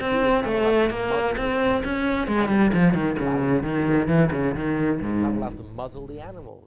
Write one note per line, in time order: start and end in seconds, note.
0.00 0.44 C4
0.44 0.89 A3
0.90 1.35 A#3
1.37 1.82 C4
1.84 2.27 C#4
2.27 2.48 G#3
2.48 2.71 G3
2.73 2.93 F3
2.93 3.16 D#3
3.19 3.62 C#3
3.62 4.07 D#3
4.07 4.30 E3
4.32 4.54 C#3
4.54 5.00 D#3
5.01 5.46 G#2